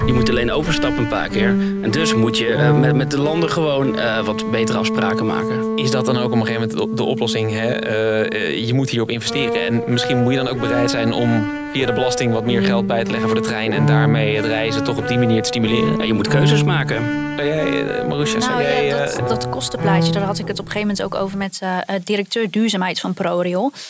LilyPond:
\new Staff \with { instrumentName = "double bass" } { \time 4/4 \tempo 4 = 94 a4 d'4 g4 a4 | d4 gis4 a2~ | a1~ | a2~ a8 ais4 b8~ |
b8 cis'4 d'4 b4 g8~ | g8 a4 d4 d'8 cis'8 b8~ | b8 a4 d4 d'4 cis'8 | b8 a8 b4 b,4 e4 | }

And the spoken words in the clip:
Je moet alleen overstappen een paar keer. En dus moet je eh, met, met de landen gewoon eh, wat betere afspraken maken. Is dat dan ook op een gegeven moment de, de oplossing? Hè? Eh, je moet hierop investeren. En misschien moet je dan ook bereid zijn om via de belasting wat meer geld bij te leggen voor de trein. En daarmee het reizen toch op die manier te stimuleren. Ja, je moet keuzes maken. Zou jij, eh, Marusha, zou Nou jij... ja, eh, dat, dat kostenplaatje, daar had ik het op een gegeven moment ook over met eh, directeur duurzaamheid van ProRail.